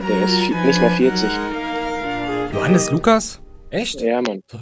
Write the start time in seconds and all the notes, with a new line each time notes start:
0.00 F#3 F#4 A#4 A#5
0.26 F4
0.51 F3 D#4 B4 G#5
0.73 D4
1.01 F#3 D#4 A#4 F#5
1.27 G#3
1.51 A#3 F5
2.02 A#2 D4
2.25 G#4
2.49 D#3 A#3 G4 D#5